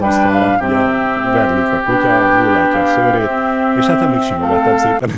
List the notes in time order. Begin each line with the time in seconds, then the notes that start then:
0.00 G3 D4 B4 G5
0.32 F5
0.58 C3 C4 G4 E5
1.23 C4
1.84 B3 D4 G5
2.73 F5
3.18 C4 E5
4.40 A3 A4 F5